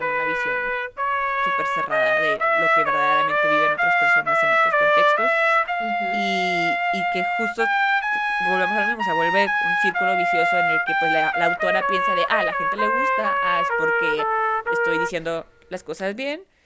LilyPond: \new Staff \with { instrumentName = "trumpet" } { \time 4/4 \tempo 4 = 127 b'2 cis''2 | dis''4 e''4 cis''4 d''4 | f''4 e''4 d''4 e''4 | f''1 |
g''4 gis''2 ais''4 | gis''4 f''2 g''4 | f''8 dis''8 cis''4 dis''8 cis''8 c''4 | cis''4 ais'4 a'4 ais'4 | }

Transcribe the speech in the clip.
En una visión súper cerrada de lo que verdaderamente viven otras personas en otros contextos. y, y, que justo volvemos a lo mismo, se vuelve un círculo vicioso en el que pues la, autora piensa de, ah, la gente le gusta, ah, es porque estoy diciendo las cosas bien,